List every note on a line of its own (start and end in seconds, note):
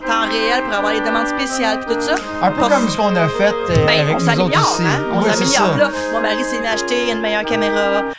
0.00 0.76 C4
0.00 0.73 D#4
0.00 2.20 G4
0.00 0.72 C5
0.72 1.48 B3
0.72 1.46 D4
0.72 1.46 D5
1.46 1.83 C4
1.46 1.85 C4
1.46 5.18 D#5
1.85 2.20 A#3
1.85 2.22 D4
2.20 2.57 G#3
2.20 2.96 D#4
2.20 4.42 C5
2.57 2.94 G3
2.96 3.32 G#3
2.96 4.81 G#4
3.32 3.69 A#3
3.70 4.06 C4
4.06 4.43 C#4
4.44 5.18 D#4
4.44 5.93 A#4
4.81 5.18 G4
5.18 5.54 F3
5.18 5.54 G#4
5.18 5.92 C#5
5.54 5.90 G3
5.54 6.65 D#4
5.90 6.65 G#3
5.90 7.42 G#4
5.90 6.66 C5
6.66 7.39 C#3
6.66 7.40 F4
6.66 8.13 A#4
7.39 8.13 D#3
7.39 7.77 D#4
7.39 8.13 G4
7.77 8.13 C#4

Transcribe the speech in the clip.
temps réel pour avoir les demandes spéciales, puis tout ça. Un peu pas- comme ce qu'on a fait euh, Ben, avec on nous autres hein? On s'améliore. Là, mon mari s'est mis à acheter une meilleure caméra.